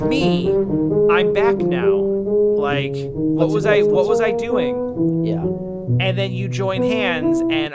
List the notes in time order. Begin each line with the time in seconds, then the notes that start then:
0.00 D#3
0.19 F3
0.44 G3
0.68 D#3
0.89 G#3
1.35 G3
1.58 F3
1.81 G3
2.25 G#3
2.69 C#3
3.14 D#3
3.62 G#3
4.07 A#3
4.49 B3
4.96 E3
5.42 F#3
5.87 B2
6.76 B3
7.21 E4